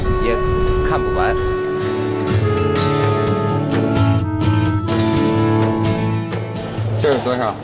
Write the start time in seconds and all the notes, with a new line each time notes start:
0.00 F#4
2.39 G#4
3.63 C#4
4.20 D#4
4.82 E4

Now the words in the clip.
也看不完。这是多少？